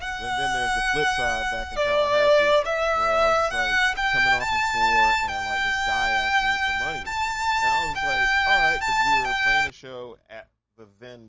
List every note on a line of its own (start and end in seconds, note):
0.00 1.76 F#5
1.76 2.64 D5
2.65 3.50 E5
3.50 3.94 F#5
3.96 4.40 G5
4.40 5.28 A5
5.28 7.04 G5
7.05 7.94 A5
7.95 8.80 G5
8.80 9.24 A5
9.24 9.68 G5